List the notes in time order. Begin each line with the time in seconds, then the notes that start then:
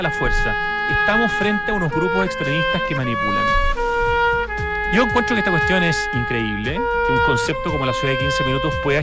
0.01 G#4
1.91 A#4
2.25 C5
3.02 C#5
3.75 A#4
4.47 G#4
6.74 A#4
7.51 C5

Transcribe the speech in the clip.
a la fuerza. Estamos frente a unos grupos extremistas que manipulan. Yo encuentro que esta cuestión es increíble, que un concepto como la ciudad de 15 minutos pueda